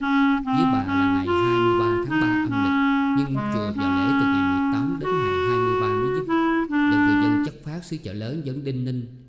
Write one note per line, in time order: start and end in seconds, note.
0.01 0.42 C#4
0.43 0.84 C4
0.84 1.24 C#4
1.24 2.07 F4
2.07 2.47 D#4
2.47 3.31 C#4
3.31 3.73 G#3
3.74 4.99 C#4
5.01 6.25 F#4
6.25 6.66 E4
6.67 7.49 D4